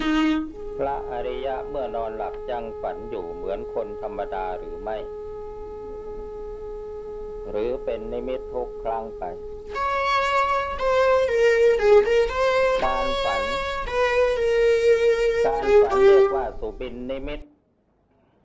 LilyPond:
\new Staff \with { instrumentName = "viola" } { \time 4/4 \tempo 4 = 117 dis'4 gis'2.~ | gis'1~ | gis'1~ | gis'1~ |
gis'2. cis''4~ | cis''4 c''4 ais'4 gis'8 ais'8 | c''4 cis''2 b'4 | ais'2~ ais'8 gis'8 g'4 | }